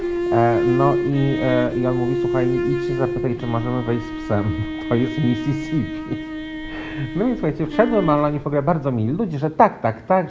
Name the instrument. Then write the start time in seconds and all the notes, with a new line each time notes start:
viola
0.00 F4
1.13 D#4
1.70 F4
3.40 D#4
7.70 D4